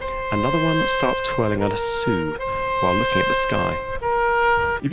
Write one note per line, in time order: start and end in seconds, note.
0.00 1.59 C5
1.59 2.39 A#4
2.39 3.99 C5
4.01 4.80 A#4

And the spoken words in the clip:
Another one starts twirling a lasso while looking at the sky. If